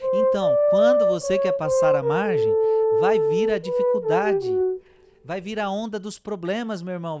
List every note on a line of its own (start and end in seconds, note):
0.00 0.38 C5
0.38 1.19 D5
1.20 1.60 C#5
1.62 2.02 C5
2.02 2.21 A#4
2.21 3.62 A4
3.63 4.02 B4
4.02 4.22 A4
4.22 4.41 G4
4.41 4.81 F#4